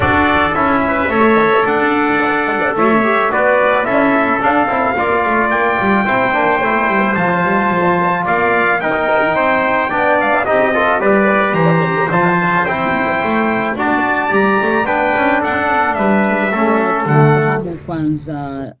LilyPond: <<
  \new Staff \with { instrumentName = "trumpet" } { \time 4/4 \tempo 4 = 109 d''4 e''2 fis''4~ | fis''4 e''4 d''4 e''4 | f''2 g''2~ | g''4 a''2 f''4 |
g''2~ g''8 f''8 dis''4 | d''4 ais''4 a''4 g''4~ | g''4 a''4 ais''4 g''4 | fis''4 e''2 fis''4 | }
  \new Staff \with { instrumentName = "trumpet" } { \time 4/4 a'4. b'8 cis''4 d''4~ | d''4 cis''4 b'4 a'4~ | a'4 d''2 c''4~ | c''2. d''4 |
ais'4 c''4 d''4 g'8 a'8 | b'4 c''2.~ | c''4 d''2 b'4 | a'4 b'4 a'2 | }
  \new Staff \with { instrumentName = "trombone" } { \time 4/4 fis'4 e'4 a'2~ | a'4. g'8 fis'4 e'4 | d'8 e'8 f'2 e'8 d'8 | e'4 f'2. |
dis'2 d'4 dis'8 f'8 | g'2 f'4 e'4~ | e'4 fis'4 g'4 d'4~ | d'2 cis'4 a4 | }
  \new Staff \with { instrumentName = "double bass" } { \time 4/4 d'4 cis'4 a4 d'4~ | d'4 a4 b4 cis'4 | d'8 c'8 ais8 a8 ais8 g8 c'8 ais8 | a8 g8 f8 g8 f4 ais4 |
dis'4 c'4 b4 c'4 | g4 e4 f4 c'4 | a4 d'4 g8 a8 b8 cis'8 | d'4 g4 a4 d4 | }
>>